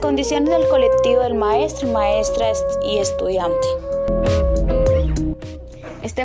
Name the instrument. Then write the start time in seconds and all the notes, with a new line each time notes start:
horn
0.00 G#4
0.22 A#4
0.43 C5
1.27 G#4
1.71 C#5
3.39 C5
3.80 C#5
4.65 C5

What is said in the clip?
condiciones del colectivo del maestro, maestra y estudiante. Este